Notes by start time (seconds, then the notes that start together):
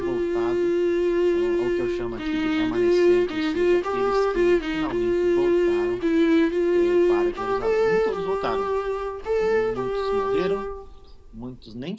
0.00 F4
2.18 D#4
2.73 F4
3.29 D#4
3.55 F4
3.84 G4
4.34 F4
4.60 D#4
4.91 F4
6.02 E4
6.50 F4
7.36 G4
7.62 A4
8.12 G4
9.25 A4
9.75 G4